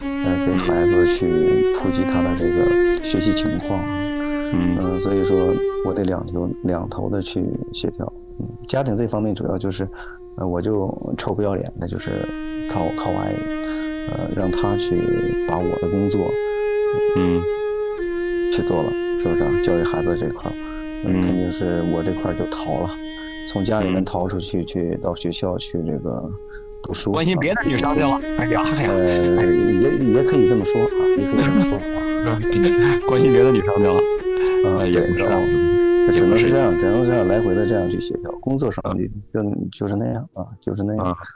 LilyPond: \new Staff \with { instrumentName = "viola" } { \time 4/4 \tempo 4 = 50 cis'8 f'8 fis'8 c'8 f'8 dis'8 d'4 | g'4 f'2.~ | f'2 dis'2 | f'4 gis'2 f'4~ |
f'4 dis'2. | gis'2. cis'8 dis'8 | f'4 fis'8 gis'16 fis'16 cis'8 dis'8 f'8 g'8 | gis'8 fis'8 f'2. | }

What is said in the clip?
呃，给孩子去普及他的这个学习情况啊，嗯所以说我得两头两头的去协调。嗯，家庭这方面主要就是，呃，我就臭不要脸的，就是靠靠我爱人，呃，让他去把我的工作，嗯，去做了，是不是啊？教育孩子这块儿，嗯，肯定是我这块儿就逃了，从家里面逃出去，去到学校去这个。读书，关心别的女生去了。哎呀，呃，也也可以这么说啊，也可以这么说啊。关心别的女生去了。啊，也不知道，只能是这样，只能这样来回的这样去协调。工作上就就就是那样啊，就是那样。